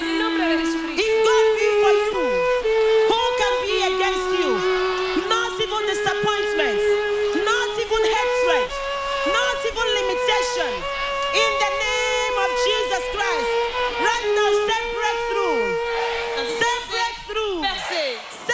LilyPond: \new Staff \with { instrumentName = "violin" } { \time 4/4 \tempo 4 = 114 e'2 a'4 gis'4 | b'4 a'4 b'4 fis'4~ | fis'2. gis'4~ | gis'2. a'8 b'8~ |
b'8 cis''2 b'4.~ | b'8 cis''2 b'4.~ | b'4 ais'4 b'8 ais'8 gis'4 | ais'1 | }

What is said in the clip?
En el nombre de Jesucristo. If God be for you, who can be against you? Not even disappointment, not even hatred, not even limitation. In the name of Jesus Christ. Right now, say breakthrough. Say breakthrough. Percez.